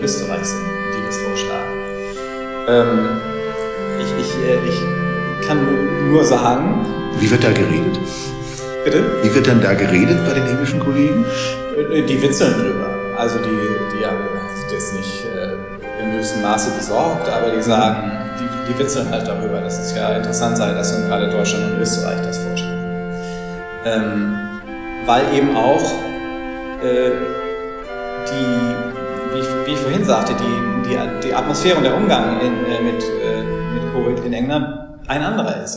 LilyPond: <<
  \new Staff \with { instrumentName = "oboe" } { \time 4/4 \tempo 4 = 56 d''2 e''2 | d''2 c''2 | e''4 f''4 dis''4 d''4~ | d''2~ d''8. g''4 f''16~ |
f''8. e''4 f''2~ f''16~ | f''2. g''4~ | g''4 e''4 f''4 e''4 | d''4 e''4 c''4 b'4 | }
  \new Staff \with { instrumentName = "violin" } { \time 4/4 b'2 c''2~ | c''4 b'4 g'2 | c''4 d''4 c''4 b'4~ | b'2~ b'8. c''4 d''16~ |
d''8. c''2.~ c''16~ | c''1~ | c''2 d''4 c''4 | b'2~ b'8 a'4 gis'8 | }
  \new Staff \with { instrumentName = "viola" } { \time 4/4 g'2. a'4~ | a'4 g'8 f'8 e'2 | g'4 gis'4 g'2~ | g'1~ |
g'4.~ g'16 a'2~ a'16~ | a'2. e'4~ | e'4 a'4 g'2~ | g'4 e'2. | }
  \new Staff \with { instrumentName = "cello" } { \time 4/4 g2 c'8 b8 a8 g8 | f4 g4 c2 | c'4 b4 c'4 g4~ | g2~ g8. dis'4 b16~ |
b8. c'4 f2~ f16~ | f2 f'4 c'4~ | c'2 b4 c'4 | g4 gis4 a4 e4 | }
>>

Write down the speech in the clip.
Österreich sind, die das vorschlagen. Ähm, ich, ich, äh, ich kann nur sagen. Wie wird da geredet? Bitte? Wie wird dann da geredet bei den englischen Kollegen? Äh, die witzeln drüber. Also die, die sind jetzt nicht äh, in höchstem Maße besorgt, aber die sagen, die, die witzeln halt darüber, dass es ja interessant sei, dass nun gerade Deutschland und Österreich das vorschlagen. Ähm, weil eben auch äh, die wie ich, wie ich vorhin sagte, die, die, die Atmosphäre und der Umgang in, äh, mit, äh, mit Covid in England ein anderer ist.